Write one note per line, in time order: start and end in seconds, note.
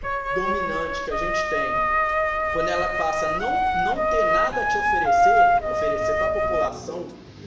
0.02 1.10 C#5
1.10 3.39 D#5
3.39 3.94 F#5
3.94 4.49 D#5
4.51 5.05 G#5
5.05 5.59 F5
5.60 6.68 D#5